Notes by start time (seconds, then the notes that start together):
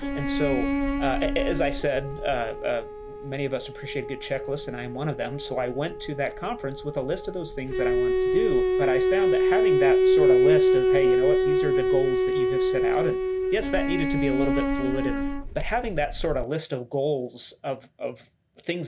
0.00 C#4
1.80 G#4
7.71 F#4
13.60 C#4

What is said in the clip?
And so, uh, as I said, uh, uh, many of us appreciate a good checklist, and I am one of them. So I went to that conference with a list of those things that I wanted to do. But I found that having that sort of list of, hey, you know what, these are the goals that you have set out, and yes, that needed to be a little bit fluid, and but having that sort of list of goals of of things